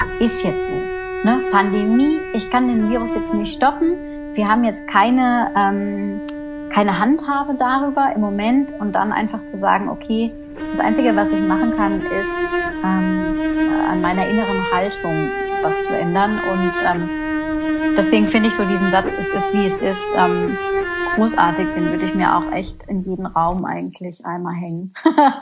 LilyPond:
\new Staff \with { instrumentName = "cello" } { \time 4/4 \tempo 4 = 85 fis'1 | e'4 d'2.~ | d'1~ | d'2. dis'4~ |
dis'4 f'4 dis'2 | ais'4 g'2 f'4 | dis'2 f'4 g'4 | gis'4 g'8 f'8 dis'2 | }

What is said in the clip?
ist jetzt so. Ne? Pandemie, ich kann den Virus jetzt nicht stoppen. Wir haben jetzt keine, ähm, keine Handhabe darüber im Moment und dann einfach zu sagen, okay, das Einzige, was ich machen kann, ist ähm, an meiner inneren Haltung was zu ändern. Und ähm, deswegen finde ich so diesen Satz, es ist wie es ist, ähm, großartig. Den würde ich mir auch echt in jeden Raum eigentlich einmal hängen.